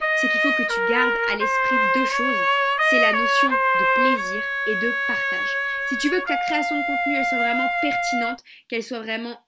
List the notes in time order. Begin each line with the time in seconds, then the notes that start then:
0.00 D#5
0.69 A#4
1.40 C5
2.09 C#5
2.78 D#5
3.13 C#5
3.50 C5
4.16 C#5
6.26 F5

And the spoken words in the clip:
C'est qu'il faut que tu gardes à l'esprit deux choses. C'est la notion de plaisir et de partage. Si tu veux que ta création de contenu, elle soit vraiment pertinente, qu'elle soit vraiment